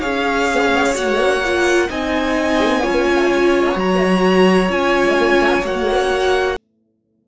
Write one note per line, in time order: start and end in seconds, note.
0.00 0.95 C#4
0.00 0.94 G#4
0.00 1.88 C#5
0.00 0.94 F5
0.94 1.89 A#3
0.94 1.41 F#4
0.94 1.89 F#5
1.44 1.89 F4
1.89 2.83 C4
1.89 2.82 D#4
1.89 2.81 D#5
1.89 3.77 G#5
2.81 3.75 C#4
2.81 3.74 F4
2.81 6.56 C#5
3.74 4.69 F#3
3.74 4.68 F#4
3.74 4.71 A#5
4.69 5.62 C#4
4.69 5.62 F4
4.69 5.64 G#5
5.62 6.56 A#3
5.62 6.56 F#4
5.62 6.56 F#5